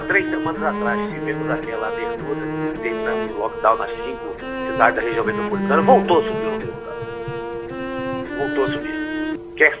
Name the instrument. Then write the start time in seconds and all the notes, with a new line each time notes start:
cello
0.00 D#4
0.56 G#3
1.10 D#3
1.63 A#3
2.20 D#3
2.75 A3
3.29 A#3
4.41 C4
4.96 A#3
5.23 G#3
5.50 G3
6.05 A3
6.62 A#3
7.69 C4
8.28 D4
8.81 D#4